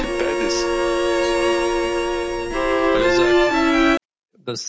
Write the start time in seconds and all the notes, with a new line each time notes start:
0.00 A#3 C#5 A#5
0.06 F4
2.51 E4 G4 C5
3.02 F4 A5
3.27 D5
3.49 C#4 E4 E5
3.72 G5